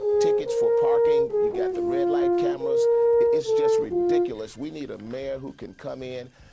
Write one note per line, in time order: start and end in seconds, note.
0.00 0.43 G#4
0.45 1.30 A#4
1.30 1.51 G#4
1.53 1.73 F#4
1.73 2.58 F4
2.60 3.44 A#4
3.44 3.87 A4
3.90 4.33 F4